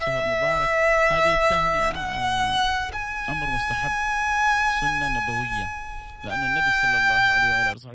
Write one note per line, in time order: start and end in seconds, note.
0.00 1.94 E5
1.94 2.91 F#5
2.92 6.29 G#5
6.29 7.74 G5